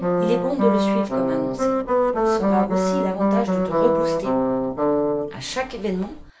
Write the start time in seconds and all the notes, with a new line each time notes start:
0.00 F3
0.57 G3
1.08 C3
1.57 C4
1.87 B3
2.14 A3
2.40 G3
2.69 F#3
3.17 G3
3.46 F#3
3.69 E3
4.22 C3
4.76 D3